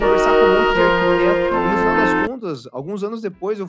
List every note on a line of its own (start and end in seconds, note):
0.00 0.73 D#3
0.00 0.75 F#4
0.00 1.51 A#4
0.00 0.74 D#5
0.73 1.49 F3
0.73 1.89 F4
0.73 2.27 C5
1.50 2.26 F2
1.50 2.27 A4
1.91 2.27 D#4